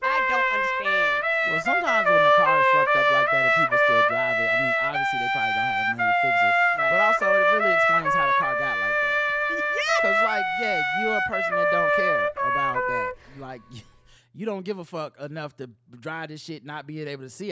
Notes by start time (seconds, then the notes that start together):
0.02 C5
0.84 D5
1.22 E5
1.65 F5
1.86 E5
2.05 D5
2.46 C5
2.86 D5
3.27 E5
3.70 D5
4.09 E5
4.93 G5
5.98 F5
6.77 E5
7.20 D5
7.59 E5
8.03 C#5
8.42 D5
9.87 E5
10.28 F#5
11.32 E5
11.50 D5
12.36 C#5
12.74 B4